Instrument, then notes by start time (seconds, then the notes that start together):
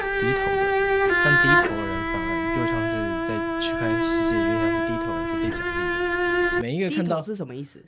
cello
0.00 G4
1.09 F4
1.66 E4
5.52 F4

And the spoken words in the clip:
低头的，但低头的人反而就像是在区块链世界，越像是低头人是被奖励的。每一个看到是什么意思？